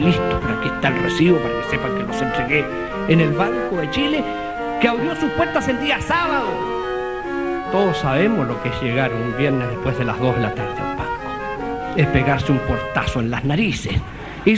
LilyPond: <<
  \new Staff \with { instrumentName = "flute" } { \time 4/4 \tempo 4 = 145 f'4 c''2 d''4 | dis''4 f''4 dis''2 | d''4 c''4 f''2 | g''2~ g''8 gis''8 ais''4~ |
ais''8 gis''4. fis''4. e''8~ | e''2~ e''8 dis''4 cis''8~ | cis''8 fis''4 gis''4 ais''8 gis''4 | fis''4 f''4 dis''2 | }
  \new Staff \with { instrumentName = "oboe" } { \time 4/4 c'4 f'4 a'4 ais'4~ | ais'4 a'4 g'8 a'8 ais'8 c''8 | ais'8 gis'8 g'4 c''4 ais'4~ | ais'2. cis''8 dis''8~ |
dis''4. cis''2~ cis''8~ | cis''8 b'4 cis''4. b'8 ais'8 | b'8 cis''4 dis''8 e''8 ais'8 dis''8 c''8 | ais'4 gis'8 ais'8 c''2 | }
  \new Staff \with { instrumentName = "viola" } { \time 4/4 a4 c'4 f'2 | g'4 c'8 d'8 dis'8 f'8 g'8 f'8~ | f'4 dis'2 d'4 | dis'2. f'8 fis'8~ |
fis'4. f'4 a'4 gis'8~ | gis'4. fis'2~ fis'8~ | fis'2. gis'4 | cis'8 dis'8 f'8 g'8 gis'2 | }
  \new Staff \with { instrumentName = "double bass" } { \time 4/4 f4 a4 f4 ais4 | a8 g8 a8 b8 c'4 g8 a8 | ais8 b8 c'8 ais8 gis4 ais4 | dis2 dis'4 cis'8 b8 |
ais8 b4 cis'4 fis4 cis'8~ | cis'8 gis4 ais4 b4 fis8 | gis8 ais4 b8 cis'8 dis'8 c'8 gis8 | ais8 c'8 cis'4 gis2 | }
>>